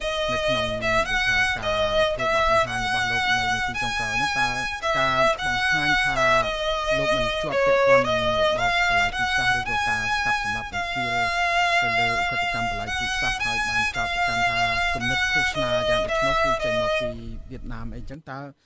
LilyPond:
\new Staff \with { instrumentName = "violin" } { \time 4/4 \tempo 4 = 112 dis''4. e''8 fis''4 dis''4 | e''4 fis''2 gis''4~ | gis''4 e''4 fis''4. e''8 | dis''2 cis''4 dis''4 |
f''4 fis''4 gis''2 | f''1 | fis''4 gis''4 f''2 | fis''4 dis''4 e''4 dis''4 | }